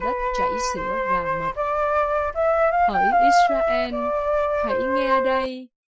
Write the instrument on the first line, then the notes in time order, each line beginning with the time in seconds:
flute
0.00 B4
0.76 C5
1.55 D5
2.34 E5
2.71 F5
2.93 G5
3.12 F5
3.47 E5
3.91 D5
4.68 C5